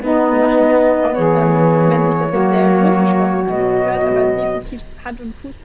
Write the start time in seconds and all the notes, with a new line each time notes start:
0.00 B3 D#4 D#5
1.14 E3 G#4 C#5
2.28 F#3 A#3 F#4
3.45 B2 F#3 D#5